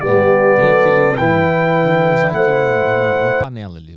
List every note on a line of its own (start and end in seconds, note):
0.00 0.59 G3
0.00 1.16 B3
0.00 0.58 G4
0.00 1.15 D5
0.59 1.17 F#3
0.59 1.17 A4
1.16 2.33 E3
1.16 3.44 E4
1.16 2.32 B4
1.16 2.32 G5
2.33 3.44 A3
2.33 3.44 C5
2.33 3.44 F#5